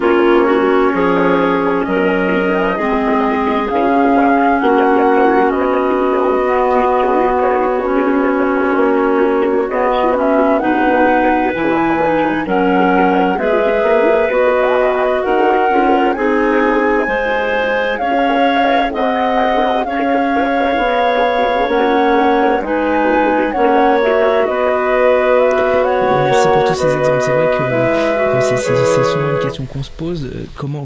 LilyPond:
<<
  \new Staff \with { instrumentName = "flute" } { \time 4/4 \tempo 4 = 65 cis''2 dis''2 | f''4 fis''4 dis''2 | cis''2~ cis''8 dis''8 e''8 fis''8~ | fis''8 gis''4 fis''4 e''4 dis''8~ |
dis''8 fis''4 gis''2 f''8~ | f''8 fis''4 f''2 fis''8~ | fis''8 gis''4 fis''8 e''8 dis''4 e''8 | fis''4 dis''4 e''4 cis''4 | }
  \new Staff \with { instrumentName = "clarinet" } { \time 4/4 f'8 fis'8 gis'4 ais'4 gis'4~ | gis'4 fis'2.~ | fis'2.~ fis'8 b'8~ | b'4. ais'4 b'4.~ |
b'8 ais'4 gis'4 c''4 cis''8~ | cis''8 dis''4 cis''2~ cis''8~ | cis''8 b'4 cis''4 b'4. | cis''4 b'2. | }
  \new Staff \with { instrumentName = "clarinet" } { \time 4/4 cis'2. c'4 | cis'2. b4~ | b8 cis'2 b8 cis'8 dis'8~ | dis'8 e'8 dis'8 cis'4 gis'4 fis'8~ |
fis'4 f'8 dis'4 gis'4.~ | gis'2.~ gis'8 cis'8~ | cis'8 dis'4 cis'8 fis'2~ | fis'2 e'8 fis'8 gis'4 | }
  \new Staff \with { instrumentName = "bassoon" } { \time 4/4 ais4 f4 fis4 gis4 | cis4 ais4 b2~ | b4. ais4 b4 b,8~ | b,8 e4 fis4 gis8 ais8 b8~ |
b8 dis'8 cis'8 c'4 gis4 cis'8~ | cis'8 c'4 cis'4 b4 ais8~ | ais8 gis4 ais4 b4.~ | b8 ais8 b4 gis4 e4 | }
>>